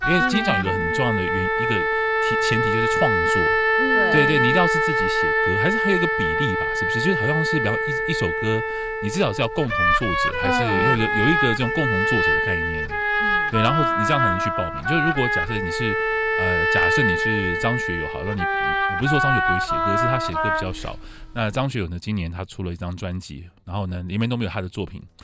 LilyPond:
\new Staff \with { instrumentName = "oboe" } { \time 4/4 \tempo 4 = 93 fis'8 g'8 a'2.~ | a'1~ | a'1~ | a'2. d''8 cis''8 |
b'8 a'8 gis'4 a'2 | gis'4 e'2 fis'8 gis'8 | a'1~ | a'8 g'4 fis'4 e'4 dis'8 | }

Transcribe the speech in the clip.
因为金英奖有个很重要的原一个提前提就是创作。嗯，对对对，你一定要是自己写歌，还是还有一个比例吧？是不是？就是好像是比较一一首歌，你至少是要共同作者，还是有有有一个这种共同作者的概念？嗯，对，然后你这样才能去报名。就是如果假设你是呃，假设你是张学友，好，那你我不是说张学友不会写歌，是他写歌比较少。那张学友呢，今年他出了一张专辑，然后呢里面都没有他的作品，